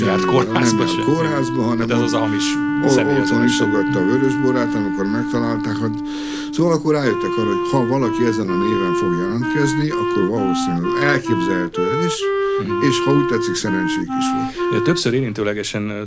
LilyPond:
\new Staff \with { instrumentName = "clarinet" } { \time 4/4 \tempo 4 = 128 fis'4 e'2. | d'1~ | d'1~ | d'2. f'4~ |
f'4 e'4 f'2 | dis'4 f'4 c'4 f'4 | e'4 a'4 g'4 f'4~ | f'4 dis'4 c'4 f'4 | }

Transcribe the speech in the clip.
járt kórházba, nem járt kórházba hanem De ez az a hamis otthon isogatta a vörösborát, amikor megtalálták. Hát, szóval akkor rájöttek arra, hogy ha valaki ezen a néven fog jelentkezni, akkor valószínűleg elképzelhető is, uh-huh. és ha úgy tetszik, szerencsék is volt. Többször érintőlegesen